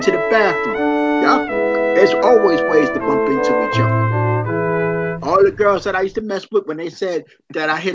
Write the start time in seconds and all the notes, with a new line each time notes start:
0.00 C#4 E4 A4 E5
0.74 D4 F#5
1.47 G#3 B3 E4 E5
2.25 D5
2.98 A3 C5
3.32 B3 D4
3.71 A2 C4 E4
4.09 D4 F#4
4.44 E3 E4 G#4 B4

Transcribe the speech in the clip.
to the bathroom. Y'all, there's always ways to bump into each other. All the girls that I used to mess with when they said that I hit